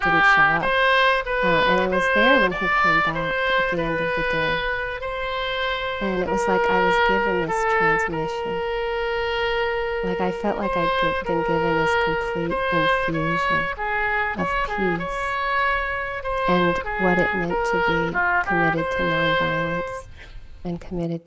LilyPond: \new Staff \with { instrumentName = "oboe" } { \time 4/4 \tempo 4 = 96 g'4 c''4 b'4 c''4 | d''4 c''4 b'2 | c''2 ais'2 | a'4 ais'2.~ |
ais'4 c''4 ais'2 | c''4 cis''4 gis'4 cis''8 gis'8 | cis''2 c''4 gis'4 | ais'4 f'8 g'8 c''2 | }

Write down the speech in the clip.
didn't show up. Uh, and I was there when he came back at the end of the day. And it was like I was given this transmission. Like I felt like I'd give, been given this complete infusion of peace and what it meant to be committed to nonviolence and committed